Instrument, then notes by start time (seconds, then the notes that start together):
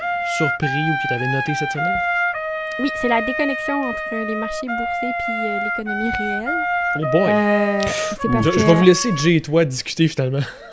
trumpet
0.00 F5
0.61 G5
1.18 G#5
1.47 G5
1.76 F5
2.33 D#5
4.67 F5
5.85 F#5
6.45 F5
7.01 D#5
8.17 C#5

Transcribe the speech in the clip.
surpris ou qui t'avaient noté cette semaine? Oui, c'est la déconnexion entre les marchés boursiers puis euh, l'économie réelle. Oh boy! Euh, parce je, que... je vais vous laisser Jay et toi discuter finalement.